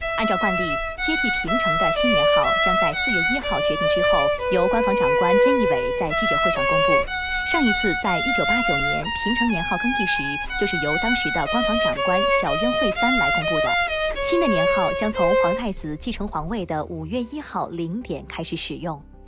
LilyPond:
\new Staff \with { instrumentName = "violin" } { \time 4/4 \tempo 4 = 123 e''2 fis''4 e''4 | d''4 e''4 fis''4 d''4~ | d''4 b'2.~ | b'8 e''4 cis''4 fis''4.~ |
fis''8 f''2 ais''4 gis''8~ | gis''4. fis''2 dis''8~ | dis''8 cis''4 dis''4 f''4 dis''8 | f''8 dis''8 cis''2 c''4 | }